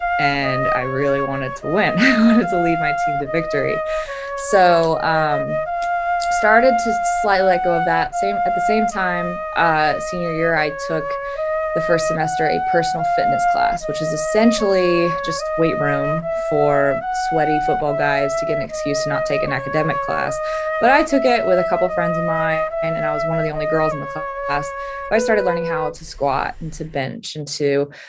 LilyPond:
\new Staff \with { instrumentName = "flute" } { \time 4/4 \tempo 4 = 74 f''8 dis''8 cis''4 dis''4 f''4 | dis''4 cis''4 dis''4 f''4~ | f''4 fis''4 f''4 dis''4~ | dis''4 cis''4 dis''4 fis''4 |
f''4 dis''4 cis''4 dis''4 | e''4 fis''4 e''4 dis''4 | cis''4 dis''4 e''4 dis''4 | e''4 dis''8 cis''4. b'4 | }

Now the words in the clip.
And I really wanted to win. I wanted to lead my team to victory. So, um, started to slightly let go of that same at the same time uh senior year i took the first semester a personal fitness class, which is essentially just weight room for sweaty football guys to get an excuse to not take an academic class. But I took it with a couple friends of mine, and I was one of the only girls in the class. I started learning how to squat and to bench and to